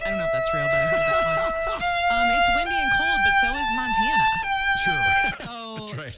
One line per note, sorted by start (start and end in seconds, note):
0.00 1.79 E5
1.79 2.65 F5
2.65 3.54 G5
3.54 4.42 A5
4.42 5.32 G5